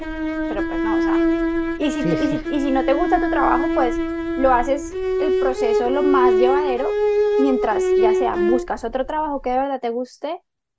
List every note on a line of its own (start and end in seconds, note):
0.00 0.57 D#4
0.57 1.79 E4
1.79 2.41 D#4
2.44 4.91 E4
4.91 5.53 F#4
5.54 5.83 G#4
5.83 6.76 F#4
6.77 7.70 G#4
7.70 8.32 F#4
8.34 8.65 F4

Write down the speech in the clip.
pero pues no, o sea, y si, Sí, tú- y sí, si, y si no te gusta tu trabajo, pues lo haces el proceso lo más llevadero mientras ya sea buscas otro trabajo que de verdad te guste